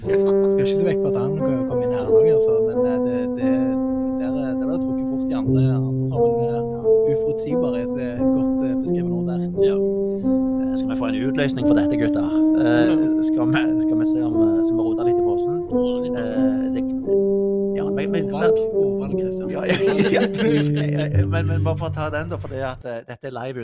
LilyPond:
\new Staff \with { instrumentName = "tuba" } { \time 4/4 \tempo 4 = 88 g2 c'8 b8 a4 | b4 c'2. | c4 ais4 a4 b4 | c'4 f4 g4 c'4~ |
c'4 d'4 dis'2~ | dis'4 e'4 f'4 b4 | c'4 g2 a8 g8 | fis4 g4 d4 g,4 | }